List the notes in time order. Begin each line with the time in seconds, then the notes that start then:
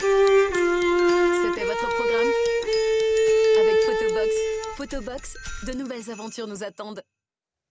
0.00 G4
0.51 F4
1.58 A#4
2.65 A4